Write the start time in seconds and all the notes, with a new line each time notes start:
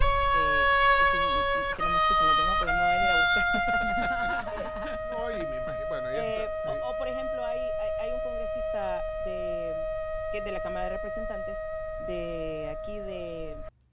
0.00 C#5
1.79 D#5
2.66 F5
4.43 D#5